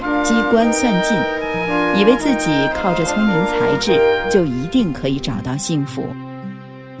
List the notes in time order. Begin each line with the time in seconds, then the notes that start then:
0.00 D4 F4 A#4 F5
0.56 D#4 G5
1.40 G#5
1.65 D4 F4
2.18 D#4
2.25 G5
2.71 G#3 C5 F5
3.05 D4
3.16 C4
3.25 A#3 D4 A#4
3.84 D#3 A#3 G5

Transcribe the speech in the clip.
机关算尽。以为自己靠着聪明才智就一定可以找到幸福，